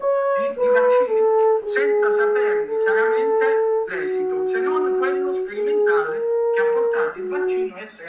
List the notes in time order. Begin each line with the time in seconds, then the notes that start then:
0.00 C#5
0.56 B4
1.07 A4
1.62 G#4
2.67 A4
3.89 F#4
5.52 G#4
6.04 A#4
7.15 F#4